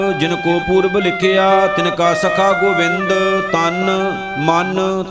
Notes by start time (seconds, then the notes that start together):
0.00 G5
0.98 F5
1.22 D#5
1.48 D5
2.02 D#5
2.50 F5
2.99 D5
3.48 E5
3.71 F5
3.99 G5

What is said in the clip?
ਜਿਨ ਕੋ ਪੂਰਬ ਲਿਖਿਆ, ਤਿਨ ਕਾ ਸਖਾ ਗੋਵਿੰਦ, ਤਨ, ਮਨ,